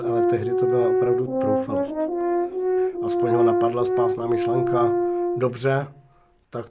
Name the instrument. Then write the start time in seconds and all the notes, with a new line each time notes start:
horn
0.00 F4
0.39 F#4
1.25 C4
1.65 C#4
1.87 D#4
2.08 F4
2.50 F#4
2.93 F4
3.76 F#4
4.18 F4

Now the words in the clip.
ale tehdy to byla opravdu troufalost. Aspoň ho napadla spásná myšlenka, dobře, tak